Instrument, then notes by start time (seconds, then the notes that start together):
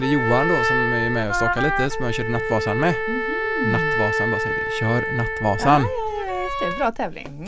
oboe
0.00 A4
1.28 F4
1.55 G4
1.89 A4
6.26 C#5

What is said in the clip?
Det är Johan då som är med och stakar lite, som jag körde Nattvasan med. Mm -hmm. Nattvasan, bara säger det. Kör Nattvasan. Ja, ja, ja, det. Bra tävling.